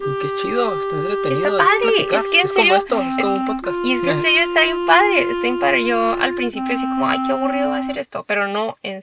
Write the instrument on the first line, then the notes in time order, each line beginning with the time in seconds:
clarinet
0.00 G4
2.89 C4
3.62 F4
6.52 C4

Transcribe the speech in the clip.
Y qué chido, está entretenido. Está padre, es, que en serio. Como esto, es, como un podcast. Y es que en serio está bien padre, está bien padre. Yo al principio decía como, ay, qué aburrido va a ser esto, pero no, en